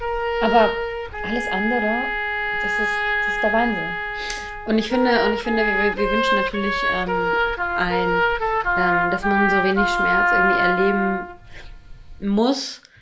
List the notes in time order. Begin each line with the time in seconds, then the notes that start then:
0.00 A#4
1.12 G#4
4.89 A#4
5.44 G#4
5.96 C5
6.52 C#5
7.07 A#4
7.57 F4
7.89 A#4
8.39 A4
8.64 F4
9.21 G4
9.75 F4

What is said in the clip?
Aber alles andere, das ist, das ist der Wahnsinn. Und ich finde, und ich finde, wir, wir wünschen natürlich ähm, allen, ähm, dass man so wenig Schmerz irgendwie erleben muss